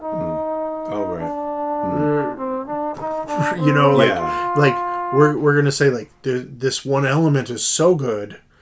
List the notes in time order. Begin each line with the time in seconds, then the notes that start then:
0.00 D#4
1.18 D4
2.36 C4
2.66 D4
3.00 D#4
3.27 D4
3.57 C4
4.17 F4